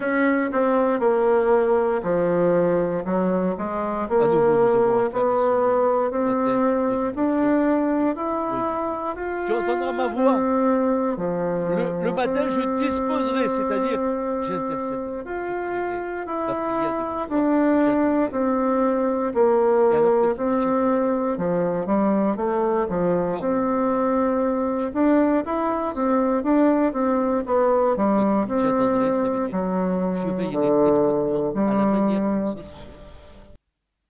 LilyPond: \new Staff \with { instrumentName = "bassoon" } { \time 4/4 \tempo 4 = 59 cis'8 c'8 ais4 f4 fis8 gis8 | ais4 b4 c'4 d'4 | e'4 f'4 c'4 f4 | c'2. f'4 |
e'4 d'4 c'4 ais4 | c'4 f8 g8 a8 f8 c'4~ | c'8 d'8 e'8 c'8 d'8 c'8 b8 g8 | c'4 fis4 d4 g4 | }